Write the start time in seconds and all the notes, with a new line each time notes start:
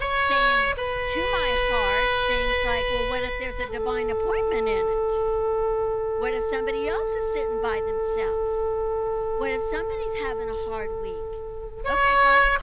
0.00 C#5
0.77 B4
3.69 A4
11.84 C#5